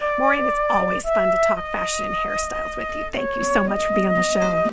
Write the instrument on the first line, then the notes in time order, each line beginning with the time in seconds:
flute
0.00 D5
1.03 E5
1.55 D#5
3.14 C#5
3.67 D#5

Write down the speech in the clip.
Maureen, it's always fun to talk fashion and hairstyles with you. Thank you so much for being on the show.